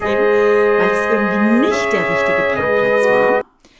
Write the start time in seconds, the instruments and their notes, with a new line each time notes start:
0.00 tuba G#3, trombone G#4, horn C5, trumpet D#5
1.70 tuba C#4, horn C#5, trumpet E5
2.55 tuba G#3, horn B4, trumpet D#5
3.01 trombone F#4